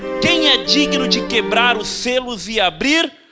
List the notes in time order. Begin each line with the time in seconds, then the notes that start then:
0.00 C4 D#4 G4 C5
0.62 F#3 D4 A4 D5
1.13 C5
1.26 G3 G4 A#4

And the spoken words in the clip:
quem é digno de quebrar os selos e abrir